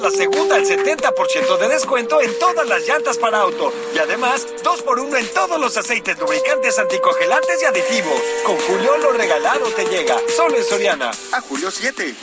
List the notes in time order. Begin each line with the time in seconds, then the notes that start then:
0.00 G4
0.97 C5
1.90 A#4
6.17 C5
8.06 A#4
9.52 A4
10.00 A#4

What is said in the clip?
la segunda al 70% de descuento en todas las llantas para auto. Y además, dos por uno en todos los aceites lubricantes, anticongelantes y aditivos. Con Julio lo regalado te llega, solo en Soriana. A julio 7,